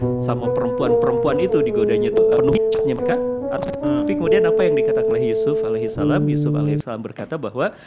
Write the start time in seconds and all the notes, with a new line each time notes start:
0.00 B2
0.42 B3
0.85 A#3
1.29 B3
1.48 A3
1.67 G#3
2.12 A3
2.98 B3
3.40 C#4
3.80 D4
4.24 A3
5.96 D3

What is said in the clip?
sama perempuan-perempuan itu digodanya tuh penuh hikmahnya mereka. Atau- tapi kemudian apa yang dikatakan oleh Yusuf alaihissalam Yusuf alaihissalam berkata bahwa